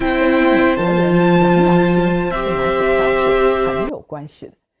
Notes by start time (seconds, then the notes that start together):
0.00 C4 E4 C5 G5
0.76 F3 F4 A5
2.30 C4 G4 E5